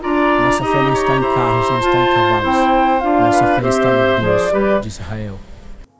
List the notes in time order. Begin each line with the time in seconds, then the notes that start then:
0.00 D4 F4 D5 A#5
0.60 D#4 G4 D#5
0.93 C#5
1.20 E4 C5
1.79 F4 A5
2.39 C4 E4
2.45 G5
3.00 D4 F4 F5
3.32 B4
3.60 C4 G4 C5 E5
4.20 F3 G#4 D5
4.50 G3 G4 B4